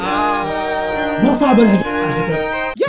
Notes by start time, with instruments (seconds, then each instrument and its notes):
0.00 double bass D4, trombone F4, viola A#4, violin G#5
0.45 double bass D#4, trombone D#4, violin G5
0.94 double bass D4
1.39 double bass C4, viola C5, violin G#5
1.83 double bass D4, trombone F4, viola A#4
2.29 trombone D#4, double bass D#4, violin G5
2.52 viola C5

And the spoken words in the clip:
آه ما صعبة لهجتنا على فكرة يا.